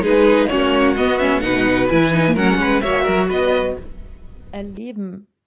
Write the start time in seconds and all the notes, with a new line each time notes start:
0.00 G#3 D#4 G#4 B4
0.47 A#3 C#4 F#4 C#5
0.96 B3 D#5
1.18 C#4 E5
1.40 B2 D#4 B4 F#5
1.88 E3 E4 G#5
2.11 D#4
2.33 F#3 C#4 A#4 F#5
2.57 G#3 B4
2.81 A#3 F#4 C#5 E5
3.03 F#3 A#4
3.28 B3 B4 D#5